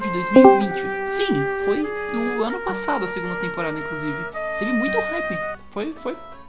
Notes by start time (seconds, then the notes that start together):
0.00 C5
0.60 G4
1.83 G#4
2.49 A#4
4.33 D#5